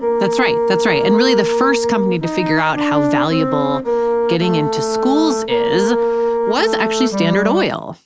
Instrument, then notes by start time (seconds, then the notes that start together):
bassoon
0.00 A#3
2.20 D#4
2.74 D4
3.28 C4
3.84 A#3
4.38 A3
5.47 A#3
6.57 A3
7.11 G3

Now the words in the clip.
That's right. That's right. And really, the first company to figure out how valuable getting into schools is was actually Standard Oil.